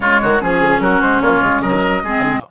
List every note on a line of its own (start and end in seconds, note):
0.00 0.20 C#3
0.00 0.39 G#3
0.00 0.21 F4
0.00 0.40 C#5
0.21 0.42 D#3
0.21 0.42 F#4
0.40 0.79 F3
0.40 2.02 C#4
0.40 0.80 G#4
0.40 0.82 G#4
0.79 0.99 F#3
0.79 1.22 F#4
0.79 1.00 A#4
1.00 1.20 G#3
1.00 1.21 C5
1.20 1.41 A#3
1.20 1.62 F4
1.20 1.61 C#5
1.41 1.61 G#3
1.61 2.03 F#3
1.61 2.02 A#4
1.61 2.40 D#5
2.03 2.40 G#3
2.03 2.40 C4
2.03 2.40 G#4